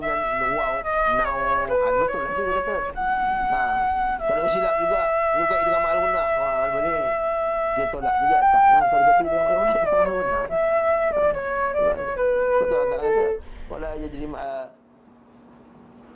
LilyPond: \new Staff \with { instrumentName = "flute" } { \time 4/4 \tempo 4 = 143 e''2 dis''4 cis''4 | b'4 cis''2 fis''4~ | fis''2 e''2~ | e''1~ |
e''2. fis''4 | g''4 f''4 e''4. d''8 | cis''4 e''4. d''8 cis''4 | d''8 cis''8 b'2 a'4 | }